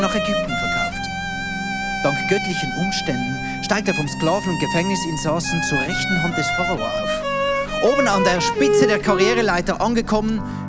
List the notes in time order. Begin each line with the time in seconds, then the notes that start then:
0.00 D#5
0.48 F5
0.91 G5
3.85 G#5
4.05 A#5
5.43 G#5
5.88 F#5
6.31 F5
6.77 D#5
7.22 C#5
7.68 D#5
7.87 C#5
8.12 B4
8.36 A#4
8.55 G#4
9.05 F#4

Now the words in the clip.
nach Ägypten verkauft. Dank göttlichen Umständen steigt er vom Sklaven- und Gefängnisinsassen zur rechten Hand des Pharao auf. Oben an der Spitze der Karriereleiter angekommen,